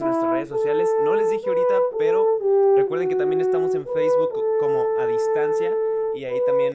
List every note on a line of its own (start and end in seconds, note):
0.00 0.48 E4
0.51 1.43 A4
1.43 1.91 B4
1.92 2.40 A4
2.40 2.87 G4
2.87 3.83 F#4
3.85 4.30 B4
4.30 6.22 A4
6.27 6.72 B4